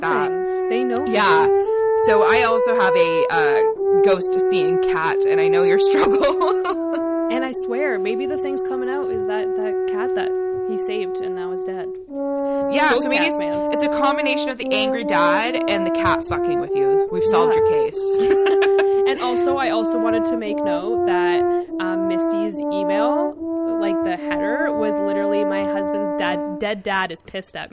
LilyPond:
\new Staff \with { instrumentName = "horn" } { \time 4/4 \tempo 4 = 72 fis'4. g'8 a'4 b'4 | a'8 g'8 fis'4 g'4. fis'8 | e'4 fis'2.~ | fis'2~ fis'8 cis'4 d'8~ |
d'4. c'8 d'8 e'4 f'8 | g'8 a'4 g'4. f'8 e'8~ | e'8 d'8 f'4 e'4 d'4 | e'4 d'2. | }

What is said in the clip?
that Things. They know. yeah. things. So I also have a uh, ghost seeing cat, and I know your struggle. And I swear, maybe the thing's coming out is that that cat that he saved and now is dead. yeah, Ghost so maybe cats, it's man. it's a combination of the angry dad and the cat fucking with you. We've solved Yeah. your case. And also, I also wanted to make note that um, Misty's email, like the header, was literally my husband's dad. Dead dad is pissed at